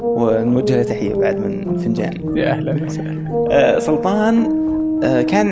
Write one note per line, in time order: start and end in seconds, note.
0.00 0.55 A#3
0.58 1.13 G#3
1.13 1.64 G3
1.64 2.19 F3
2.19 3.28 D#3
3.30 4.37 A#3
4.37 5.46 D#4